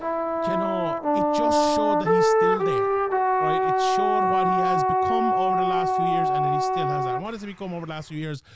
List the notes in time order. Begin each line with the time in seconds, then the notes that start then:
0.00 E4
1.02 D4
2.05 A4
2.59 G4
3.10 F#4